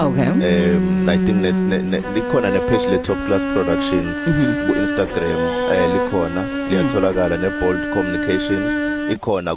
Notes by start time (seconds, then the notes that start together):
0.00 F#3
2.03 B3
3.07 C#4
4.03 D4
5.10 B3
6.09 C#4
7.14 D4